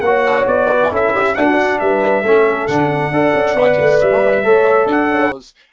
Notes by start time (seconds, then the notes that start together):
0.00 A#3 F#4 C#5 F#5
0.47 B3 D5
0.69 B4
0.91 C#4 E4 A4 E5
1.12 G4
1.35 D4 F#4 F#5
1.79 G3 B4 E5
2.22 A3 C#4 A4
2.67 D3 D4 F#5
3.10 D4 A4 D5
3.34 C#4
3.54 B3 B4
3.79 A3
4.00 G3 E5
4.43 A3 A4 C#5
4.86 D4 D5 F#5
5.10 C#5